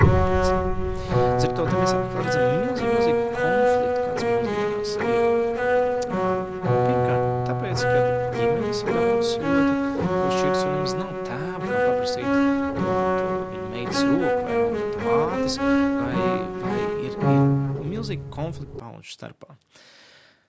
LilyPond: \new Staff \with { instrumentName = "double bass" } { \time 4/4 \tempo 4 = 108 fis2 b,4 fis4 | b4 ais4 b4. ais8 | gis4 ais4 b4 fis4 | b,2 b4 ais8 gis8 |
ais4 cis'4 fis2~ | fis4 b4 cis'4 fis4~ | fis4 cis'8 b8 ais8 gis8 ais8 c'8 | cis'4 fis4 gis4 cis4 | }